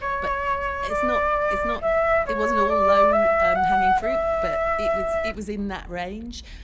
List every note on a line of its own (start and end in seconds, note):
0.00 0.89 C#5
0.89 1.78 D5
1.81 2.25 E5
2.25 2.69 C#5
2.69 3.12 D5
3.12 3.55 E5
3.55 3.99 F#5
4.01 5.34 E5